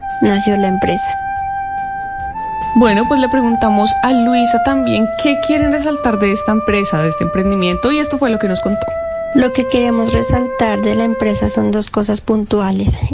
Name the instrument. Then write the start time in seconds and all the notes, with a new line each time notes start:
flute
0.00 G5
2.33 A5
3.50 G5
4.09 F5
4.66 E5
5.86 D5
8.23 E5
9.40 C5